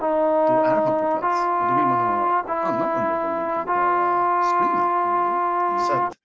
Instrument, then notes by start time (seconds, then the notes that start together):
trombone
0.00 D#4
1.21 F4
2.47 E4
3.67 F4